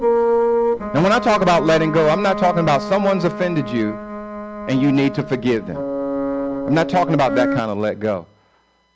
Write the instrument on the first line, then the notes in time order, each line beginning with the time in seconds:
bassoon
0.00 A#3
0.79 G#3
5.71 C#3
7.23 C#4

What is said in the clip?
And when I talk about letting go, I'm not talking about someone's offended you and you need to forgive them. I'm not talking about that kind of let go.